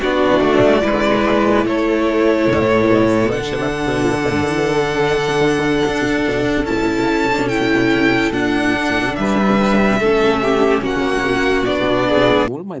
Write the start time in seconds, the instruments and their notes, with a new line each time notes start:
0.00 cello B3, viola D4, violin F#4 D5
0.40 cello A3
0.82 cello G#3, viola E4, violin B4
1.65 cello A3, violin A4 C#5
2.51 cello A2
3.31 cello D3, viola D4, violin F#5
5.86 cello D4
6.64 cello C#4, viola E4, violin A5
7.31 viola D4
7.48 viola E4, violin G5
8.31 cello D4, viola D4, violin F#5
9.15 cello G3, violin B4 E5
9.99 cello A3, viola C#4, violin A4
10.41 violin G4
10.81 cello A#3, violin F#4 F#5
11.65 cello B3, viola D4, violin D5
12.08 violin G#4